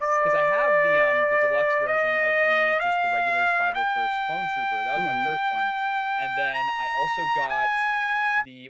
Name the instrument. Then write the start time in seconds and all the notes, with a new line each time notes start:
trumpet
0.00 D5
1.87 D#5
2.79 F5
3.74 G5
6.53 A#5
7.49 G#5